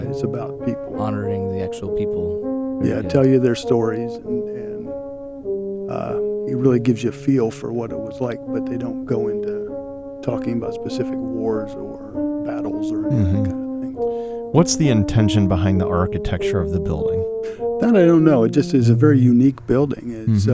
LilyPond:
\new Staff \with { instrumentName = "tuba" } { \time 4/4 \tempo 4 = 99 cis4 cis'8 c'8 ais4 gis4 | c'4 cis'4 ais4 gis4 | cis'4 g4 gis4 cis4~ | cis4 cis'4 c'4 gis4 |
cis'4 c'8 ais8 c'4 cis'4 | d'4 dis'8 d'8 c'4 ais4 | c'8 d'8 dis'4 gis4 g4 | a4 ais4 f4 ais,4 | }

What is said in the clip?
Neat. It's about people. honoring the actual people. Very yeah, good. tell you their stories and and uh, he really gives you a feel for what it was like, but they don't go into talking about specific wars or battles or any of Mhm. that kind of thing. What's the intention behind the architecture of the building? That I don't know. It just is a very unique building. It's Mhm.